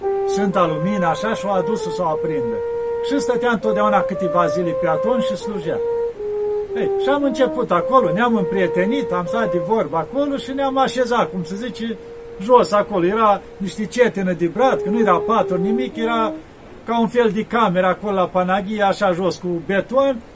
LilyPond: \new Staff \with { instrumentName = "horn" } { \time 4/4 \tempo 4 = 117 g'4 c''2 ais'8 a'8 | ais'2. c''4 | d''4 c''4. ais'16 gis'16 ais'4 | gis'4 g'4 dis'4 c''4 |
ais'2 c''4 ais'4~ | ais'1~ | ais'1~ | ais'8 gis'4. g'4 dis'4 | }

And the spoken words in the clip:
Sfânta Lumină, așa, și o adus să o aprindă. Și stătea întotdeauna câteva zile pe aton și slujea. Ei, și am început acolo, ne-am împrietenit, am stat de vorbă acolo și ne-am așezat, cum se zice, jos acolo. Era niște cetină de brad, că nu era patru, nimic, era ca un fel de cameră acolo la Panaghia, așa jos cu beton,